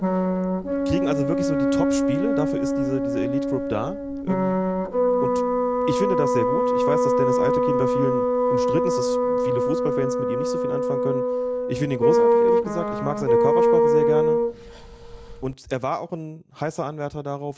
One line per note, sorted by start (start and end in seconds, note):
0.00 0.63 F#3
0.63 4.26 C#4
4.26 4.89 F#3
4.90 11.99 B3
11.99 12.63 A#3
12.63 13.25 G#3
13.25 14.51 A#3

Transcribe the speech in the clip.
Kriegen also wirklich so die Top-Spiele, dafür ist diese, diese Elite Group da. Ähm, und ich finde das sehr gut. Ich weiß, dass Dennis Eitekin bei vielen umstritten ist, dass viele Fußballfans mit ihm nicht so viel anfangen können. Ich finde ihn großartig, ehrlich gesagt. Ich mag seine Körpersprache sehr gerne. Und er war auch ein heißer Anwärter darauf.